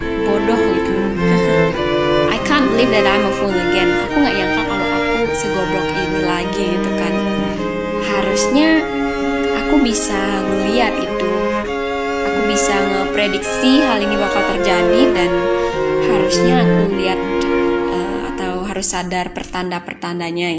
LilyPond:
<<
  \new Staff \with { instrumentName = "violin" } { \time 4/4 \tempo 4 = 103 a'2 c''4 d''4 | dis''2 f''4 g''4 | f''4 g''2 dis''4~ | dis''4 c''2 f''4~ |
f''4 dis''2. | f''2~ f''8 fis''8 gis''4 | fis''4 f''8 dis''8 cis''4 c''4~ | c''4 ais'2. | }
  \new Staff \with { instrumentName = "violin" } { \time 4/4 e'2 a'4 b'4 | c''2 ais'2~ | ais'1~ | ais'4 gis'2.~ |
gis'2. c''4 | cis''2. dis''4 | cis''4 c''4 ais'2 | a'4 f'2. | }
  \new Staff \with { instrumentName = "viola" } { \time 4/4 c'2. f'4 | g'2 f'4 dis'4 | d'4 dis'2.~ | dis'2. cis'4~ |
cis'4 dis'2 gis'4~ | gis'1 | cis'8 dis'8 f'2 fis'4 | f'8 dis'8 cis'2. | }
  \new Staff \with { instrumentName = "cello" } { \time 4/4 a4. g8 f8 e8 d4 | c4 c'4 d'4 dis'4 | ais4 dis2 g4~ | g4 gis2 cis'4~ |
cis'4 c'2 gis4 | cis'2. c'4 | ais4 a4 ais4 dis4 | f4 ais2. | }
>>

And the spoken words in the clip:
bodoh gitu loh. I can't believe that I'm a fool again. Aku nggak nyangka kalau aku segoblok ini lagi gitu kan. Harusnya aku bisa ngeliat gitu aku bisa ngeprediksi hal ini bakal terjadi dan harusnya aku lihat uh, atau harus sadar pertanda-pertandanya